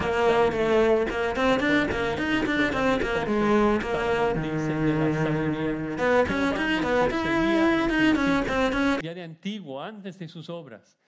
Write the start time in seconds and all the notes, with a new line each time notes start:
0.00 A#3
0.52 A3
1.10 A#3
1.36 C4
1.59 D4
1.91 A#3
2.17 D#4
2.45 D4
2.72 C4
3.02 A#3
3.26 G#3
3.81 A#3
4.35 D#3
5.98 B3
6.28 C#4
6.56 D#4
6.83 B3
7.10 E4
7.89 D#4
8.15 C#4
8.48 C4
8.72 C#4